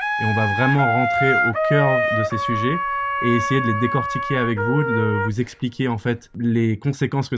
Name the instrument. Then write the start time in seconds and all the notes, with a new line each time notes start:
trumpet
0.00 G#5
0.77 F5
1.54 D#5
2.30 C#5
4.56 A#4